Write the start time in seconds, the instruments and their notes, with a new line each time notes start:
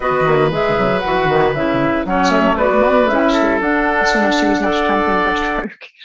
0.00 bassoon B3, clarinet F#4, oboe B4, flute D#5
0.26 bassoon A#3
0.51 bassoon G#3, clarinet G#4, flute E5
0.78 bassoon F#3
0.99 bassoon E3, clarinet F#4, flute F#5
1.28 bassoon D#3
1.54 bassoon C#3, clarinet E4, flute E5
2.04 bassoon F#3, clarinet C#4, oboe C#5, flute F#5
2.29 flute E5
2.56 bassoon B3, clarinet F#4, oboe B4, flute D5
3.07 bassoon C#4, clarinet E4, flute E5
3.32 oboe A4
3.61 bassoon D4, clarinet D4, flute F#5
4.62 clarinet A4, oboe D5